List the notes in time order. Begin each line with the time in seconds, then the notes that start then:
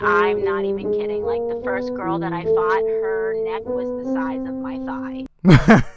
0.01 G#3
0.39 G3
0.83 G#3
1.22 A#3
1.62 B3
2.02 E3
2.43 A3
3.66 B3
4.04 C4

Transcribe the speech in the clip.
I'm not even kidding. Like the first girl that I fought, her neck was the size of my thigh.